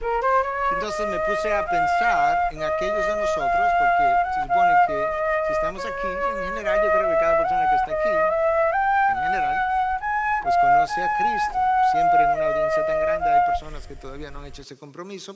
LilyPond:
\new Staff \with { instrumentName = "flute" } { \time 4/4 \tempo 4 = 141 ais'8 c''8 cis''4 dis''2 | f''2 dis''2 | f''2 fis''8 f''4 dis''8~ | dis''4. cis''2 dis''8~ |
dis''8 e''4 fis''4 dis''4 e''8~ | e''8 g''4 fis''2 gis''8~ | gis''8 f''4 gis''4. fis''4 | f''4 dis''2 f''4 | }